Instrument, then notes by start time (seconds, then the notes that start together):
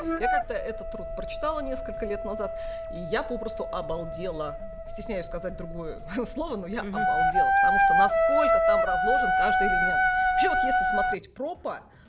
flute
0.00 E4
0.20 F#5
0.39 E5
6.93 F#5
7.33 G5
8.08 E5
8.85 F#5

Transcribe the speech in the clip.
Я как-то этот труд прочитала несколько лет назад, и я попросту обалдела. Стесняюсь сказать другое слово, но я mm обалдела, потому что насколько там разложен каждый элемент. Вообще вот если смотреть Пропа,